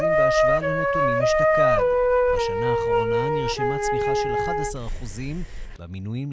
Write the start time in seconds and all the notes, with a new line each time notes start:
0.00 D#5
0.61 C#5
1.20 D#5
1.78 B4
2.36 A#4
3.56 G#4